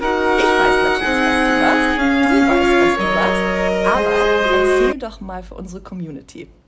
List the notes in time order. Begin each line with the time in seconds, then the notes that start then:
0.00 D#4 F#4 A#4 F#5
0.99 C4 D#4 G#4
1.95 C#4 F5
2.47 F4 C#5
2.96 F#3 A#4 D#5
3.73 A#4
3.94 G#3 G#4 C5
4.45 F#4